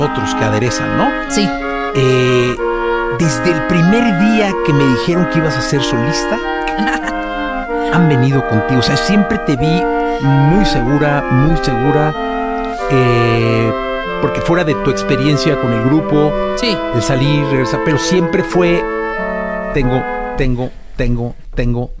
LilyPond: <<
  \new Staff \with { instrumentName = "flute" } { \time 4/4 \tempo 4 = 94 gis'4 dis''4 f''4 dis''4 | cis''4 dis''4 f''4 cis''4 | dis''4 gis''4 g''4 f''4~ | f''4 dis''2 f''4 |
g''4 gis''4 g''4 f''4~ | f''4 e''4 d''2 | e''4 d''4 e''4 c''4 | b'4 cis''4 dis''4 b'4 | }
  \new Staff \with { instrumentName = "oboe" } { \time 4/4 dis'4 gis'4. cis''8 c''4 | ais'4 gis'2 ais'4 | gis'4 ais'2 c''4 | ais'8 gis'8 g'2 ais'4~ |
ais'4 c''8 d''8 dis''2 | d''4 c''2 b'4 | c''4 b'2~ b'8 a'8~ | a'8 gis'8 a'2 gis'4 | }
  \new Staff \with { instrumentName = "clarinet" } { \time 4/4 c'4 dis'4 cis'8 gis'4 fis'8 | f'4 dis'4 cis'8 dis'8 f'4 | dis'4 f'4. dis'4 d'16 c'16 | d'4 ais2 d'4 |
dis'4. f'8 g'4 c'4 | g'2 a'4 g'4~ | g'4. fis'8 e'2~ | e'2 a4 b4 | }
  \new Staff \with { instrumentName = "bassoon" } { \time 4/4 gis4 c'4 cis'4 gis4 | ais4 c'4 cis'4 ais4 | c'4 d'4 dis'4 gis4 | ais4 dis2 ais4 |
dis'8 d'8 c'4. ais8 a4 | b4 c'4 f4 g4 | c'4 g4 gis4 a4 | e4 a4 fis4 gis4 | }
>>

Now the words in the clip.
otros que aderezan, ¿no? Sí. Eh, desde el primer día que me dijeron que ibas a ser solista, han venido contigo. O sea, siempre te vi muy segura, muy segura, eh, porque fuera de tu experiencia con el grupo, Sí. el salir, regresar, pero siempre fue, tengo, tengo, tengo, tengo,